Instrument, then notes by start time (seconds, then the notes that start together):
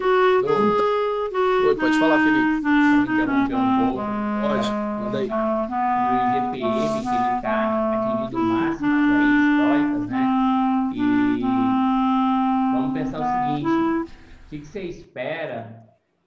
clarinet
0.00 F#4
0.43 G#4
1.31 F#4
1.76 D#4
2.62 D4
3.05 D#4
3.26 C#4
3.50 C4
3.94 G#3
5.28 A3
5.68 B3
6.58 A3
7.02 B3
7.41 A3
8.32 E4
8.79 D4
10.08 C4
10.94 D4
11.38 C4
13.15 B3
13.61 E4